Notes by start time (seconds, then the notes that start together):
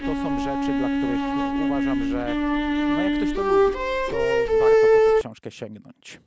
0.00 C#4
2.25 D4
3.35 G4
3.73 C5
4.13 A#4
4.47 A4